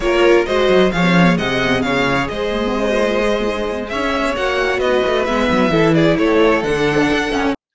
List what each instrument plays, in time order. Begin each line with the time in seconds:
0.00 cello A#3, viola F4, violin A#4 C#5
0.45 cello G#3, viola F#4, violin C5 D#5
0.68 cello F#3
0.91 cello F3, viola G#4, violin C#5 F5
1.37 cello C3, violin D#5 F#5
1.81 cello C#3, violin C#5 F5
2.28 cello G#3, violin C5 D#5
3.88 cello C#4, violin C#5 E5
4.36 cello A#3, viola F#4, violin F#5
4.78 cello B3, violin B4 D#5
5.06 cello A3
5.25 cello G#3, viola B3, violin E5
5.51 cello F#3
5.69 cello E3, viola E4, violin A4
5.94 violin G#4 D5
6.18 cello A3, violin A4 C#5
6.63 cello D3, viola D4, violin F#5
7.14 cello D4
7.32 cello C#4, viola C#4